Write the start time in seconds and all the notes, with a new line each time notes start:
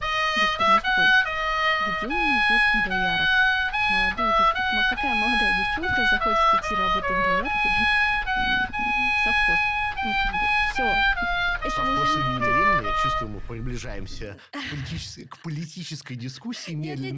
0.01 D#5
0.58 E5
0.83 F#5
1.25 D#5
2.09 G#5
2.90 F#5
3.72 G#5
4.17 E5
4.54 F#5
4.96 G#5
5.82 F#5
6.20 E5
6.62 D#5
7.02 C#5
7.44 G#5
8.26 F#5
8.72 G#5
9.96 G5
10.32 G#5
10.75 G5
11.16 F5
11.61 D#5
12.40 D5
12.83 D#5